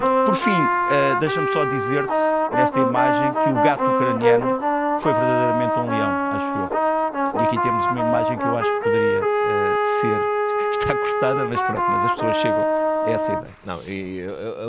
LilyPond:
\new Staff \with { instrumentName = "trombone" } { \time 4/4 \tempo 4 = 143 c'4 f'2 g'4~ | g'4 dis'4 d'8 c'8 d'4 | dis'8 d'8 c'4 ais8 c'8 d'4 | dis'2 cis'2 |
dis'4 cis'8 dis'8 f'4 dis'4 | cis'8 gis'8 ais'4 gis'2~ | gis'2.~ gis'8 fis'8 | f'4 dis'2. | }